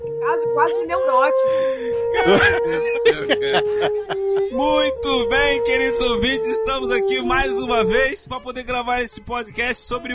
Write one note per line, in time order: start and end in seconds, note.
0.00 0.88 A#4
0.88 1.77 C5
1.77 3.12 A#4
3.15 4.05 G#4
4.06 4.50 G4
4.50 4.95 C5
4.95 6.29 A#4
6.29 6.74 A4
6.77 7.20 G4
7.20 7.41 F4
7.41 7.64 G4
7.64 8.09 A4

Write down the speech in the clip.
Caso quase neurótico. Meu Deus do céu, cara. Muito bem, queridos ouvintes, estamos aqui mais uma vez para poder gravar esse podcast sobre